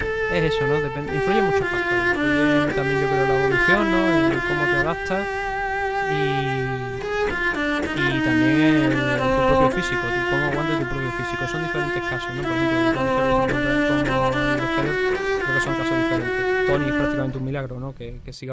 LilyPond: \new Staff \with { instrumentName = "cello" } { \time 4/4 \tempo 4 = 111 a'2 g'4 f'4 | d'4 g'4. f'8 e'4 | f'4 g'2.~ | g'4 gis'8 f'8 d'8 dis'16 f'16 dis'4~ |
dis'8 d'8 c'4 f'4. e'8 | f'2. e'4 | c'4 d'4 c'8 d'8 e'8 fis'8 | g'8 f'8 e'4 fis'4 d'4 | }